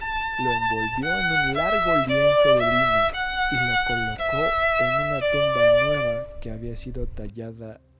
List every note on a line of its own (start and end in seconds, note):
0.00 1.02 A5
1.02 1.54 F#5
1.54 2.07 E5
2.09 2.59 D5
2.59 3.11 E5
3.14 4.18 F#5
4.18 5.21 E5
5.21 6.25 D5